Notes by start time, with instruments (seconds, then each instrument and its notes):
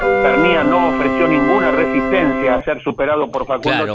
0.00 tuba G3, viola G4, flute B4, trumpet F5
0.56 tuba C4, flute C5, trumpet E5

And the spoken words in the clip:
Pernía no ofreció ninguna resistencia a ser superado por Facundo Claro.